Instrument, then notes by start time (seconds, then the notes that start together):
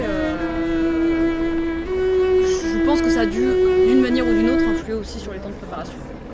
viola
0.00 D#4
0.38 E4
1.86 F#4
2.61 E4
3.32 F#4
4.08 E4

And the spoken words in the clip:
Euh, je pense que ça a dû, d'une manière ou d'une autre, influer aussi sur les temps de préparation.